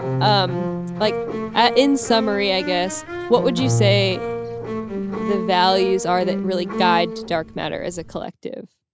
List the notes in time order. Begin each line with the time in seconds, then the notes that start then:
0.00 C3
0.48 F3
1.01 A#3
1.31 A3
1.53 A#3
2.06 C4
2.57 D4
2.84 D#4
3.06 F4
3.34 F3
3.59 A#2
4.10 A#3
4.66 A3
4.87 G3
5.15 A3
5.67 A#3
6.18 G3
6.72 A3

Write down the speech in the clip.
um, like at, in summary, I guess, what would you say the values are that really guide Dark Matter as a collective?